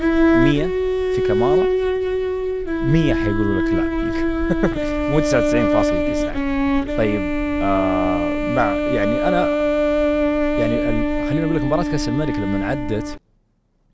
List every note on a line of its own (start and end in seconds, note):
0.00 0.53 E4
0.56 2.66 F#4
2.66 4.74 E4
4.74 6.32 D4
6.33 6.86 C#4
6.86 13.18 D4